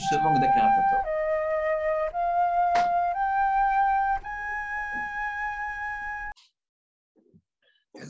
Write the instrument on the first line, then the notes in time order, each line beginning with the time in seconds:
flute
0.00 G5
1.04 D#5
2.11 F5
3.13 G5
4.22 G#5